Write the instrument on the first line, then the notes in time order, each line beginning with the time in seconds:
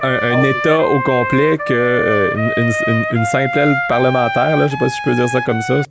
trumpet
0.00 D5
0.78 C5
1.58 D5
2.35 D#5
3.14 F5
3.91 G5
4.69 G#5
5.48 F#5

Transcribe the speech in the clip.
un, Ah oui. État au complet que euh, une, une- une- une simple aile parlementaire. Là. Je sais pas si je peux dire ça comme ça. C'est